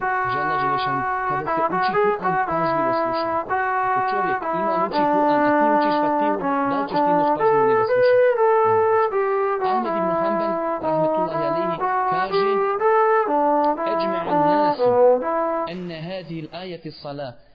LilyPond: \new Staff \with { instrumentName = "trombone" } { \time 4/4 \tempo 4 = 122 fis'2. e'8 fis'8 | gis'8 fis'8 e'2 fis'4~ | fis'4 e'4 d'2~ | d'4 cis'4 d'4 a'4 |
b'4 a'4. g'4 fis'8 | e'2 dis'4 e'4 | fis'4 g'4 a'4 d'4 | e'4 d'4 b4 e'4 | }